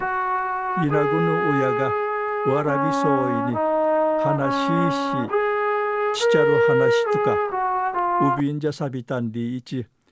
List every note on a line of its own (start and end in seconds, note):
0.00 0.88 F#4
0.90 2.65 G#4
2.65 3.53 C#4
3.53 4.40 D#4
4.40 5.28 C#4
5.30 6.18 G#4
6.20 7.05 A#4
7.05 7.50 G#4
7.51 7.94 F#4
7.94 8.38 F4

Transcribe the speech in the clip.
いなぐぬ親がわらびそういに話ししちちゃる話とかうびんじゃさびたんりいち